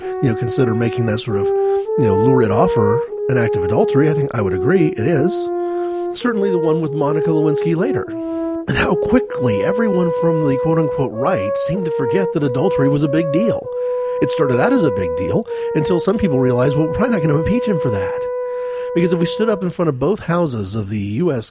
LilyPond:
\new Staff \with { instrumentName = "horn" } { \time 4/4 \tempo 4 = 97 fis'2 g'4 a'4 | ais'4 gis'2 fis'4 | f'2 ais'4 gis'4~ | gis'8 fis'8 e'4 gis'4 b'4~ |
b'2 cis''4 ais'4 | b'4 cis''4 b'2~ | b'4 ais'4 b'2~ | b'1 | }